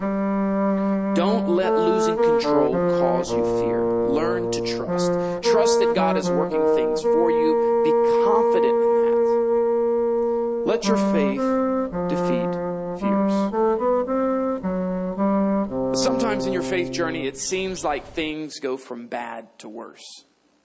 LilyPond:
\new Staff \with { instrumentName = "bassoon" } { \time 4/4 \tempo 4 = 111 g2. a4 | ais8 d8 f4 ais,2~ | ais,4 f4 ais4 fis8 f8 | dis4 ais2.~ |
ais1 | g4 c'4 f2 | g4 a8 b8 c'4 fis4 | g4 c2. | }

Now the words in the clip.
Don't let losing control cause you fear. Learn to trust. Trust that God is working things for you. Be confident in that. Let your faith defeat fears. Sometimes in your faith journey, it seems like things go from bad to worse.